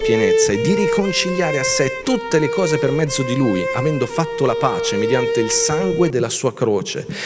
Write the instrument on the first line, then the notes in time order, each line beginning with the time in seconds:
violin
0.00 A4
0.53 A#4
1.01 C5
2.04 A#4
3.07 C5
4.08 A#4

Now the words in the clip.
pienezza e di riconciliare a sé tutte le cose per mezzo di lui, avendo fatto la pace mediante il sangue della sua croce.